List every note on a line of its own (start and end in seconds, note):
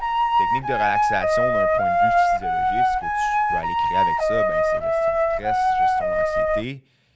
0.00 0.60 A#5
0.63 1.20 G#5
1.20 1.78 D#5
1.78 2.38 F5
2.40 3.00 F#5
3.01 3.61 G#5
3.62 4.19 A#5
4.19 4.79 D#5
4.80 5.40 E5
5.42 6.00 F#5
6.00 6.60 D#5